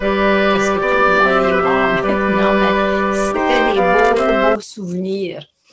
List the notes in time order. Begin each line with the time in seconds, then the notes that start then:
0.00 G3 G4 B4 D5
0.81 B3 D5
1.22 C4 E5
1.42 C5
1.51 B4
1.60 C3 C5
2.02 G3 B4 D5
3.33 D#4 C5 G5
3.74 B3 D5 F5
4.15 C4 C5 E5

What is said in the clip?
presque tout le monde est mort maintenant, mais c'était des beaux, beaux souvenirs.